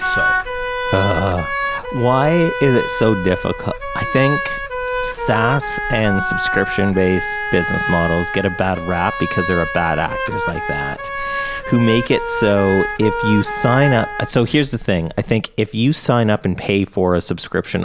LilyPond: \new Staff \with { instrumentName = "oboe" } { \time 4/4 \tempo 4 = 134 fis'4 b'2 cis''4 | b'1~ | b'8 cis''2 b'4 ais'8~ | ais'8 gis'4 fis'2 gis'8~ |
gis'2.~ gis'8 cis''8~ | cis''2~ cis''8 c''8 ais'8 gis'8~ | gis'8 cis''4. c''4 ais'4 | gis'4 ais'4 gis'2 | }